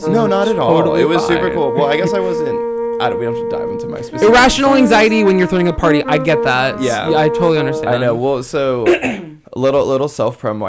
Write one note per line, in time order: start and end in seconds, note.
0.00 0.23 D#3
0.23 4.10 A#3
4.11 4.59 D#4
4.64 5.06 D4
5.06 5.79 D#4
5.81 6.03 D4
6.03 6.27 C4
6.27 6.51 A#3
6.53 7.02 G#3
7.04 7.52 A#3
7.53 8.01 D#3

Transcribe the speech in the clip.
So no, not at all. totally It was super cool. Well, I guess I wasn't. I don't. We don't have to dive into my specific. Irrational anxiety when you're throwing a party. I get that. Yeah. I totally understand. I know. Well, so a little little self promo.